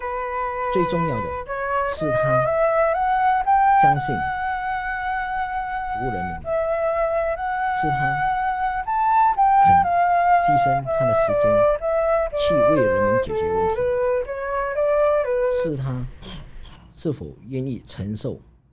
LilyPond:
\new Staff \with { instrumentName = "flute" } { \time 4/4 \tempo 4 = 122 b'2. cis''4 | dis''4 e''4 fis''4 g''4 | fis''1~ | fis''4 e''2 fis''4~ |
fis''2 a''4 g''4 | f''2 e''4 d''4 | e''4 d''4 c''4 a'4 | b'4 cis''4 d''4 b'4 | }